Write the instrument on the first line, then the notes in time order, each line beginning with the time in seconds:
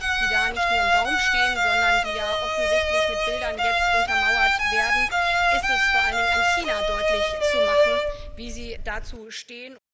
violin
0.00 F#5
0.55 F5
1.04 F#5
1.55 F5
2.04 D#5
3.58 F5
4.07 G5
4.58 G#5
5.11 F5
5.62 G5
6.12 F5
6.64 D#5
7.40 D5